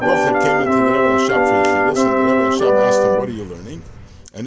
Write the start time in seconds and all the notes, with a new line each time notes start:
0.00 B3 D4 G4 G5
0.33 F5
0.65 C4 E5
1.28 B3 D4 F5
1.94 C4 E5
2.59 G3 B3 D5